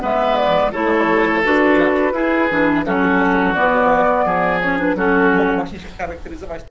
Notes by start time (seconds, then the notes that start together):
0.00 G#3 B3 B4 E5
0.36 D5
0.71 A3 E4 A4 C#5
1.43 D4 F#4 B4
2.12 E4 G#4
2.50 E3 D4
2.85 F#3 C#4 F#4 A4
3.54 B3 D5
4.25 F3 G#4
4.60 C#4 C#5
4.77 D4 B4
4.95 F#3 C#4 F#4 A4